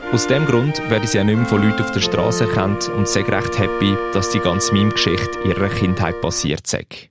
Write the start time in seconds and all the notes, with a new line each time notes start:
0.00 D4 F4 A#4 F5
0.66 D#4 G5
1.32 A3 C4 C5 F5
1.98 F3 F4 A4 D#5
2.67 A#3 A#4 D5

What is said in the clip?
Aus dem Grund werde sie ja nicht mehr von Leuten auf der Straße erkannt und sehr recht happy, dass die ganze Meme-Geschichte ihrer Kindheit passiert sei.